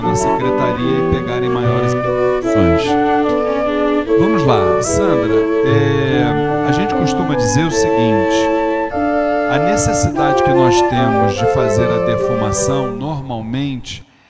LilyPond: <<
  \new Staff \with { instrumentName = "flute" } { \time 4/4 \tempo 4 = 148 a'4 b'4 cis''2 | d''2 e''4 fis''4 | d''2 cis''4 d''4 | e''8 d''8 cis''2 fis''4~ |
fis''2 gis''4 a''4~ | a''2 f''2~ | f''4 g''4 a''4 g''4 | f''8 e''8 d''2. | }
  \new Staff \with { instrumentName = "horn" } { \time 4/4 fis'8 e'8 d'4 g'4 fis'4~ | fis'4 b'4 a'2~ | a'4 gis'4 a'2 | b'4 a'2.~ |
a'2 b'4 cis''4~ | cis''2 d''2~ | d''4 c''4. d''8 e''8 d''8 | c''2. b'4 | }
  \new Staff \with { instrumentName = "viola" } { \time 4/4 d'8 cis'8 b2~ b8 ais8 | b4 fis'4 e'4 d'4~ | d'8 cis'8 d'4 e'4 fis'4 | e'2. d'4~ |
d'2. e'4~ | e'2 a'2~ | a'4 g'4 f'4 g'4 | a'2 g'2 | }
  \new Staff \with { instrumentName = "tuba" } { \time 4/4 fis4 g8 fis8 e4 fis4 | b,4 b4 cis'4 d'4 | b2 a4 gis8 fis8 | gis4 a4 a,4 d4 |
d'4 c'4 b4 a4~ | a2 d'2~ | d'4 e'8 f'4. c'8 b8 | a8 g8 f4 g2 | }
>>